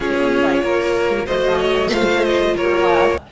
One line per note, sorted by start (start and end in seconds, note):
0.00 0.63 C#4
0.00 1.27 F4
0.00 0.62 G#4
0.00 1.26 C#5
0.63 1.26 A#3
0.63 1.26 A#4
1.26 2.55 A3
1.26 1.90 F#4
1.26 1.58 C5
1.26 1.90 D#5
1.58 1.90 C#5
1.91 3.18 F4
1.91 2.56 C5
1.91 2.24 F5
2.24 2.56 D#5
2.56 3.18 A#3
2.56 3.18 A#4
2.56 3.18 C#5